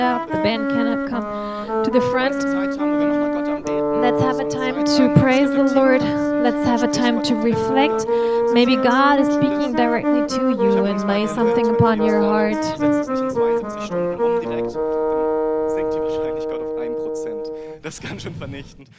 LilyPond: \new Staff \with { instrumentName = "bassoon" } { \time 4/4 \tempo 4 = 108 e'8 dis'8 cis'4 gis4 a8 b8 | cis'4 d'4. d4.~ | d8 d'4 cis'4 d'4.~ | d'4. a4 ais4 c'8~ |
c'8 d'4 dis'8 d'8 c'8 ais8 gis8~ | gis8 ais4 dis4 dis'8 d'8 c'8 | ais8 gis8 f8 ais8 ais,8 dis4.~ | dis1 | }